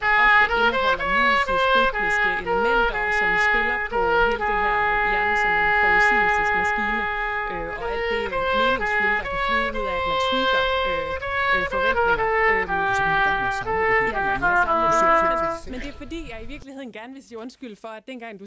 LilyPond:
\new Staff \with { instrumentName = "oboe" } { \time 4/4 \tempo 4 = 123 gis'4 ais'8 c''8 cis''4 c''4 | gis'4 ais'4 gis'2 | ais'4 gis'2.~ | gis'1 |
ais'4 c''4 gis'4 cis''4 | c''2. cis''4 | c''8 ais'8 a'4 g'2 | a'4 g'8 f'8 e'2 | }